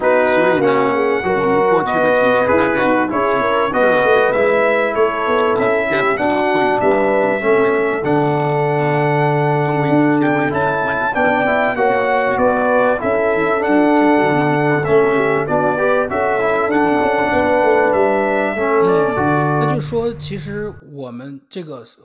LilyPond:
<<
  \new Staff \with { instrumentName = "trumpet" } { \time 4/4 \tempo 4 = 97 b'4 fis''2 dis''4 | b'4 cis''4 dis''4 e''4 | cis''4 e''4 fis''4 e''4~ | e''4 fis''2.~ |
fis''8 g''8 a''4 g''4 fis''4 | d''4 e''4 fis''2 | e''4 d''4 e''4 fis''4~ | fis''4 e''4. d''4. | }
  \new Staff \with { instrumentName = "horn" } { \time 4/4 fis'4. gis'8 ais'4 b'4~ | b'4 gis'8 ais'8 b'2 | a'4. g'8 fis'4 b'4 | a'1~ |
a'2 d''4 cis''4 | b'4 a'2.~ | a'8 g'8 fis'8 b'8 a'2 | b'2 a'2 | }
  \new Staff \with { instrumentName = "trombone" } { \time 4/4 dis'4 cis'4 fis'2 | gis'8 fis'8 e'4 fis'4 e'4~ | e'2 d'2 | cis'4 d'2.~ |
d'4 e'4 d'8 e'8 fis'4~ | fis'4 e'4 d'2 | cis'4 d'8 g'8 fis'8 e'8 d'4~ | d'2 cis'4 fis'4 | }
  \new Staff \with { instrumentName = "tuba" } { \time 4/4 b4 ais4 fis4 b4 | e'8 dis'8 cis'4 b8 a8 gis4 | a8 b8 cis'4 d'4 g4 | a4 d2. |
d'4 cis'4 b4 ais4 | b4 cis'4 d'4 d4 | a4 b4 cis'4 d'8 cis'8 | b8 a8 g4 a4 d4 | }
>>